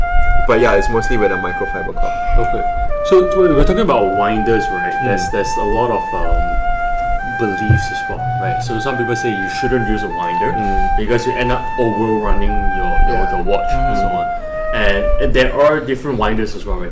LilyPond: \new Staff \with { instrumentName = "flute" } { \time 4/4 \tempo 4 = 125 f''4 gis''4 g''2 | f''2 d''4. dis''8 | f''4 g''2 a''4~ | a''4 f''2 g''4~ |
g''4 fis''4 g''2~ | g''4 a''4 g''4 a''4~ | a''2 g''2 | f''2 dis''4 d''4 | }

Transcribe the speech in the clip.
but yeah, it's mostly with a microfiber cloth. Okay. So we- we're talking about winders, right? There's there's a lot of um, beliefs as well, right? So some people say you shouldn't use a winder because you end up overrunning your, your Yeah. the watch and so on. And, and there are different winders as well, right?